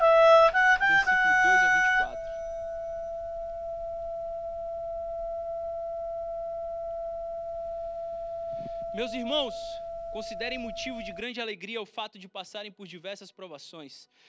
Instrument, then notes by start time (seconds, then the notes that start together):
clarinet
0.00 E5
0.53 F#5
0.79 G5
1.05 F#5
2.05 E5